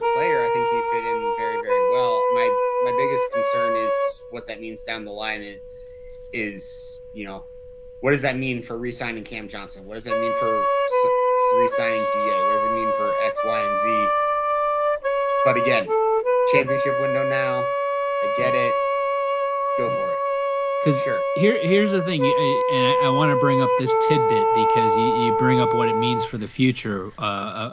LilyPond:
\new Staff \with { instrumentName = "saxophone" } { \time 4/4 \tempo 4 = 73 ais'2 b'2 | cis''4 b'2.~ | b'1~ | b'16 cis''4 b'4 cis''4.~ cis''16~ |
cis''16 d''2 cis''4 a'8 b'16~ | b'16 cis''2.~ cis''8.~ | cis''2. b'4~ | b'4 a'2. | }